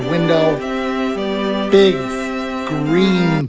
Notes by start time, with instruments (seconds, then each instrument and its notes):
0.00 cello B3, viola D4, violin G4 D5
0.58 cello C4, viola C4, violin E5
1.14 cello G3, viola B3, violin D5
1.70 cello C4, violin E5
1.76 viola C4
2.83 cello G#3, violin G#4 F5
3.13 cello G3, violin A#4